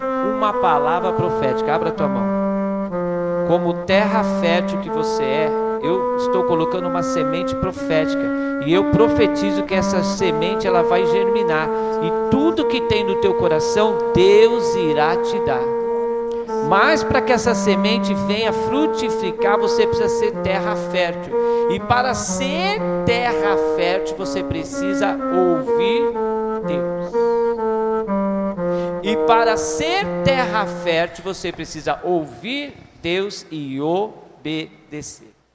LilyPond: \new Staff \with { instrumentName = "bassoon" } { \time 4/4 \tempo 4 = 62 c'8 b8 a4 g4 f4 | g4 a4 b4 c'4 | cis'4 d'4 g8 a8 ais4 | a4 ais2.~ |
ais4 a4 g4 a4 | ais4 f4 ais8 gis8 fis8 f8 | dis4 cis8 cis'8 c'8 ais8 a8 f8 | ais8 a8 g8 f8 dis4 f4 | }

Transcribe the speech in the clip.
uma palavra profética. Abra a tua mão. Como terra fértil que você é, eu estou colocando uma semente profética e eu profetizo que essa semente ela vai germinar e tudo que tem no teu coração Deus irá te dar. Mas para que essa semente venha frutificar, você precisa ser terra fértil. E para ser terra fértil, você precisa ouvir Deus. E para ser terra fértil, você precisa ouvir Deus e obedecer.